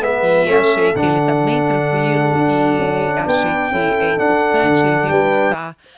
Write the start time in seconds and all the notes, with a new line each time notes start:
0.00 G#3 B3 B4 E5
0.47 A3 C#4 A4
0.95 D3 D4 F#5
2.32 D4
2.78 C#4
3.25 B3 B4 G5
3.70 C#4 E4 A4
4.18 D4 F#5
4.62 D3
5.08 G3 B4 G5